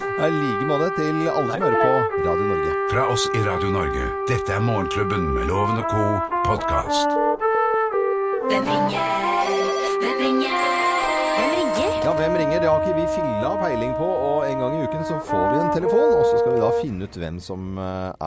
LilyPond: \new Staff \with { instrumentName = "trombone" } { \time 4/4 \tempo 4 = 114 g'2. a'4 | g'1~ | g'2~ g'8 f'8 e'4 | f'8 e'8 d'4 a'4 g'4 |
c'8 d'8 e'8 f'8 g'2 | f'4 dis'2.~ | dis'1~ | dis'4 d'4 ais2 | }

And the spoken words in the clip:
Ja, I like måte til alle som hører det. på Radio Norge. Fra oss i Radio Norge. Dette er Morgenklubben med Loven og co. podkast. Hvem ringer? Ja, hvem ringer? Det har ikke vi filla peiling på, og en gang i uken så får vi en telefon, og så skal vi da finne ut hvem som eh,